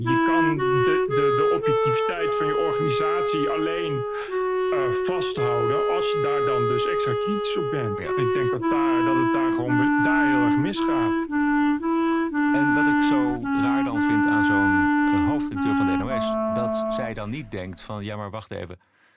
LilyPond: \new Staff \with { instrumentName = "clarinet" } { \time 4/4 \tempo 4 = 112 e'4 fis'4 gis'4 a'4 | gis'1 | fis'2 gis'2~ | gis'2. fis'4 |
e'2 d'2 | e'4 d'4 e'4 d'4~ | d'4 cis'4 d'2~ | d'4 cis'4 a2 | }